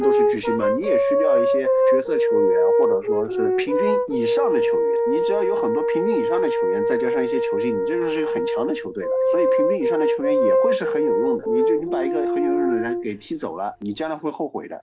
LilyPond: \new Staff \with { instrumentName = "horn" } { \time 4/4 \tempo 4 = 147 gis'4 ais'8 c''8 cis''2 | c''4 ais'2~ ais'8 gis'8 | fis'4 b'4 ais'2~ | ais'1~ |
ais'1~ | ais'2 c''2 | ais'4 c''4. ais'4. | a'4 f'2. | }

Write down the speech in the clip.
都是巨星嘛，你也需要一些角色球员，或者说是平均以上的球员。你只要有很多平均以上的球员，再加上一些球星，你这就是一个很强的球队了，所以平均以上的球员也会是很有用的。你就你把一个很有用的人给踢走了，你将来会后悔的。